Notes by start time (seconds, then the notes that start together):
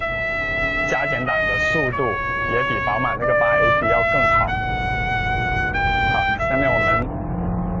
0.00 E5
1.26 D#5
1.92 C#5
3.20 D5
3.82 E5
4.47 F#5
5.73 G5
6.38 E5